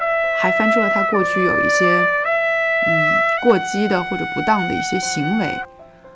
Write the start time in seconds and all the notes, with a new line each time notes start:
0.00 E5
1.12 D5
2.25 E5
3.38 F#5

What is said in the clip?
还翻出了他过去有一些嗯过激的或者不当的一些行为，